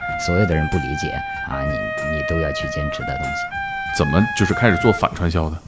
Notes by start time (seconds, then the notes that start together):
0.00 F5
0.50 G5
1.50 D#5
3.00 F5
3.50 G5
4.00 G#5
4.51 F5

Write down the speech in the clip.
所有的人不理解啊，你你都要去坚持的东西。怎么就是开始做反传销的？